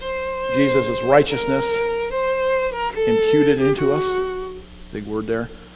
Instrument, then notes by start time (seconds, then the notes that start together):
violin
0.00 C5
1.29 A#4
2.10 C5
2.72 A#4
2.95 A4
3.58 G4
3.77 F#4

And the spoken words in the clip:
Jesus' righteousness imputed into us. Big word there.